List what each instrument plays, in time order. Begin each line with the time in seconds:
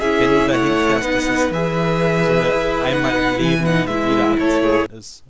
0.00 cello C#4, viola E4, violin G#4 E5
0.51 cello A3, violin C#5 F#5
1.00 cello B3, viola D#4, violin B4
1.50 cello E3, viola G#4, violin E5
2.51 cello E4
2.89 cello B3, viola D#4, violin F#5
3.36 cello E3, viola E4
3.43 violin G#5
3.65 viola D#4, violin F#5
3.86 cello G#3, viola E4, violin E5
4.38 cello A3, violin A4 C#5
4.63 violin G#4